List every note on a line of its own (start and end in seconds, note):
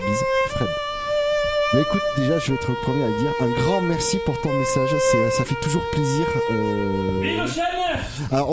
0.00 0.49 C5
0.49 2.47 D5
2.48 4.46 A#4
4.46 5.45 C5
5.46 7.45 A#4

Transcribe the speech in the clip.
bise, Fred. Mais écoute, déjà, je vais être le premier à le dire. Un grand merci pour ton message. C'est, ça fait toujours plaisir. Euh... Alors,